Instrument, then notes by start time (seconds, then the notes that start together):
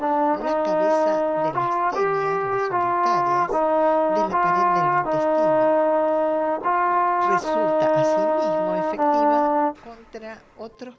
trombone
0.00 D4
0.39 D#4
1.54 F4
1.95 G4
2.71 F4
3.52 D#4
4.32 F4
5.04 D#4
6.64 F4
7.42 D#4
8.96 D4